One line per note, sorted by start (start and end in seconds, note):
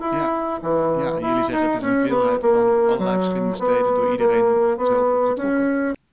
0.00 0.59 E4
0.62 1.21 E3
1.21 1.50 E4
1.51 1.81 D#4
1.81 2.08 C#4
2.08 2.38 B3
2.41 2.98 A#3
2.98 3.57 F#3
3.58 4.17 B3
4.18 4.77 A#3
4.77 5.36 B3
5.36 5.95 C#4